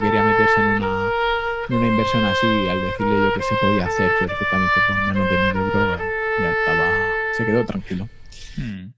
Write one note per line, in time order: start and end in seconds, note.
0.00 0.81 A4
0.81 1.66 A#4
1.70 2.98 C5
2.98 3.39 A#4
3.39 3.82 C5
3.84 4.27 A4
4.27 5.13 D5
5.14 5.54 C5
5.54 5.97 A#4
5.98 7.69 A4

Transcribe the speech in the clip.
quería meterse en una, en una inversión así. Al decirle yo que se podía hacer perfectamente por menos de mil euros, eh, ya estaba, se quedó tranquilo. Hmm.